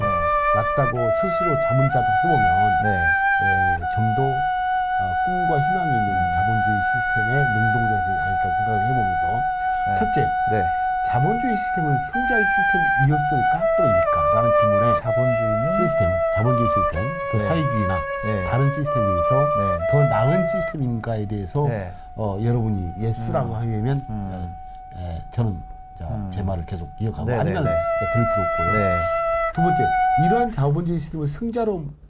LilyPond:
\new Staff \with { instrumentName = "flute" } { \time 4/4 \tempo 4 = 63 d''4 e''4 fis''4 g''4 | fis''1~ | fis''1~ | fis''8. g''4 fis''8 e''8 d''4 e''16~ |
e''4~ e''16 d''8 cis''2 d''16~ | d''8. e''4 fis''2~ fis''16~ | fis''1~ | fis''4 e''2 fis''4 | }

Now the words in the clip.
네. 맞다고 스스로 자문자답도 해보면 네. 에, 좀더 어, 꿈과 희망이 있는 음. 자본주의 시스템의 되지 않을까 생각을 해보면서 첫째, 네. 자본주의 시스템은 성자의 시스템이었을까 또는 일까라는 질문에 자본주의는 시스템은 자본주의 시스템, 그 네. 사회주의나 네. 다른 시스템에 비해서 네. 더 나은 시스템인가에 대해서 네. 어, 여러분이 yes라고 음. 하게 되면 에, 에, 저는 자, 제 말을 계속 이어가고 네, 아니면 네, 네. 이제 들을 필요 없고요. 네. 두 번째, 이러한 자본주의 시스템을 성장으로